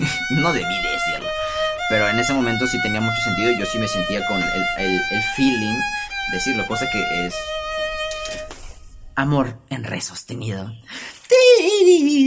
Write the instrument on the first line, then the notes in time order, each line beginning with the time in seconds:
violin
0.00 F#5
0.60 F5
1.21 D#5
1.78 F5
2.40 F#5
2.99 F5
3.58 D#5
4.19 F5
4.77 G5
5.34 G#5
6.09 G5
6.70 F5
7.30 D#5